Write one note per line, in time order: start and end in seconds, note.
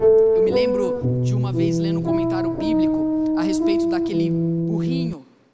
0.00 0.50 A3
0.51 1.02 B3
1.02 1.53 B2
1.53 2.04 E3
2.05 2.56 E4
2.57 3.60 D#4
3.60 4.10 E4
4.10 5.12 E3